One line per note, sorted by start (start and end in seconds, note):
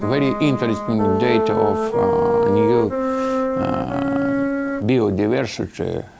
0.00 0.97 G#3
0.97 1.90 A3
1.90 2.87 A#3
2.89 3.85 C4
3.88 4.82 C#4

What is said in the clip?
very interesting data of uh, new uh, biodiversity